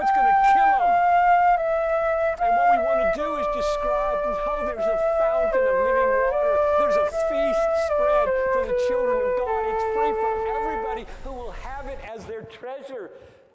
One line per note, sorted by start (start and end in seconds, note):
0.00 0.79 G5
0.79 1.56 F5
1.56 2.35 E5
2.38 2.76 F5
2.76 3.16 E5
3.17 4.74 D5
4.75 5.52 E5
5.52 6.31 C5
6.31 7.09 D5
7.11 7.89 E5
7.89 8.25 D5
8.25 8.65 C5
8.67 9.45 B4
9.45 11.03 A4